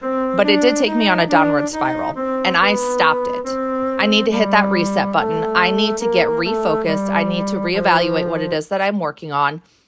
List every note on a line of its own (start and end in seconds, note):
0.01 0.43 C4
0.43 0.86 D4
0.86 1.28 D#4
1.28 1.71 D4
1.72 2.15 D#4
2.15 2.58 C4
2.58 3.43 B3
3.43 4.29 C4
4.31 5.16 G3
5.17 5.99 A3
5.99 6.42 A#3
6.44 6.85 A3
6.85 7.71 G3
7.73 8.57 F3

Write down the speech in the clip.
but it did take me on a downward spiral and I stopped it. I need to hit that reset button. I need to get refocused. I need to reevaluate what it is that I'm working on.